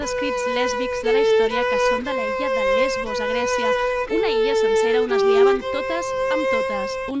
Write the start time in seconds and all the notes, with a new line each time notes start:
0.01 B4
1.03 A4
1.49 B4
2.04 C5
3.05 B4
4.08 A4
5.08 G4
5.61 C5